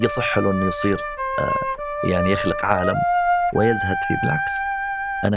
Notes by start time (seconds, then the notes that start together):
0.00 D5
1.17 C5
1.76 D5
2.65 D#5
2.93 F5
3.54 G5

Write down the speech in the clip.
يصح له إنه يصير يعني يخلق عالم ويزهد فيه بالعكس أنا